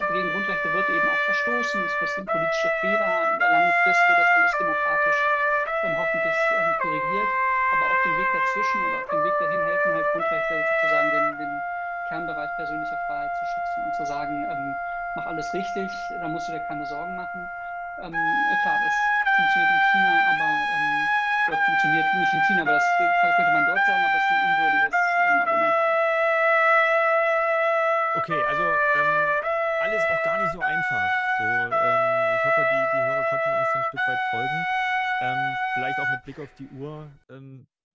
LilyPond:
\new Staff \with { instrumentName = "trumpet" } { \time 4/4 \tempo 4 = 53 d''2 e''4 f''4 | d''4 e''4 c''2 | d''4 e''4 f''2~ | f''1 |
gis''4 g''4 gis''4 g''4 | f''4 g''4 f''8 e''4.~ | e''4 d''4 e''4 fis''4 | e''2 fis''2 | }